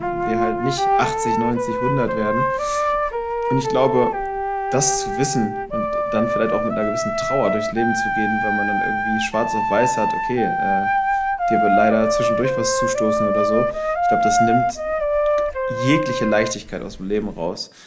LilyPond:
\new Staff \with { instrumentName = "flute" } { \time 4/4 \tempo 4 = 116 f'4. g'8 a'4 b'4 | c''4 d''4 ais'4 a'4 | g'2. d''4~ | d''4 e''2 g''4~ |
g''2 a''2 | g''2 f''4 d''4 | c''4 d''4. dis''8 f''4~ | f''8 dis''8 d''4 c''2 | }